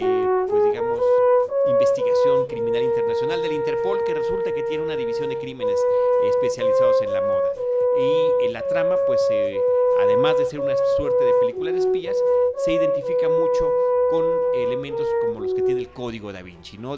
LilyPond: \new Staff \with { instrumentName = "horn" } { \time 4/4 \tempo 4 = 121 fis'4 gis'8 ais'8 b'4 cis''4 | b'4 ais'2.~ | ais'2.~ ais'16 b'8.~ | b'4~ b'16 c''4 cis''4 b'8.~ |
b'4~ b'16 cis''2 b'8.~ | b'4~ b'16 cis''4 b'4 fis'8.~ | fis'16 b'4 cis''4 b'4.~ b'16~ | b'2 ais'4 fis'4 | }